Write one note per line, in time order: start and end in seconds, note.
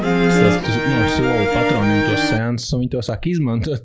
0.00 0.59 F3
0.00 0.32 C4
0.00 0.61 G#4
0.00 0.62 F5
0.33 0.61 D4
0.61 1.19 D#3
0.61 1.49 D#4
0.61 2.38 A#4
0.61 1.21 G5
1.19 1.78 A#3
1.19 1.81 F5
1.50 1.79 D4
1.78 2.37 D#3
1.78 2.09 D#4
1.78 2.38 G5
2.09 2.38 D4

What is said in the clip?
Tas tas, tu, nu, soli patroniem tos sēnes, un viņi to sāk izmantot.